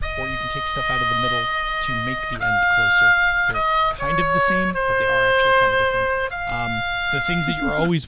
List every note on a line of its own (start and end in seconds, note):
0.02 2.39 D#5
2.39 3.53 F5
3.53 3.93 D#5
3.98 4.74 C#5
4.74 6.30 C5
6.30 7.88 F5